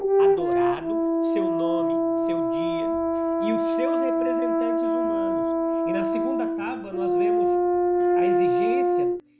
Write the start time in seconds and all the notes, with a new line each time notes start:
0.00 G4
0.37 F4
0.76 E4
6.92 F4